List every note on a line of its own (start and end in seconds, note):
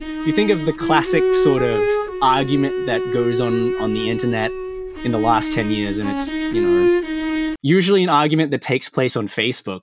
0.00 0.79 D#4
0.79 1.05 E4
1.05 1.56 F#4
1.56 2.07 G#4
2.07 4.94 F#4
4.96 6.00 D#4
6.02 6.27 C#4
6.27 6.53 D#4
6.53 7.02 F4
7.02 7.55 D#4